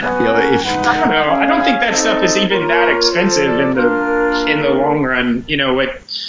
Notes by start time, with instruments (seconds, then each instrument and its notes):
0.00 clarinet B3, bassoon B3, oboe F#4, flute G#5
0.31 bassoon A#3, clarinet C#4
0.62 bassoon G#3, clarinet D#4, oboe B4, flute F#5
0.94 oboe A#4
1.24 bassoon C#4, clarinet C#4, oboe G#4, flute F5
1.85 bassoon C4, clarinet D#4, oboe A4, flute D#5
2.49 bassoon A#3, clarinet F4, oboe A#4, flute C#5
3.12 bassoon F3, oboe A4, flute C5
3.45 flute D5
3.73 bassoon A#3, clarinet D4, oboe F4, flute A#4